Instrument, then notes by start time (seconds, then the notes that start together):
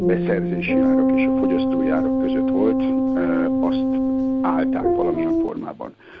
tuba
0.00 F3
0.67 C4
4.83 F4
5.14 E4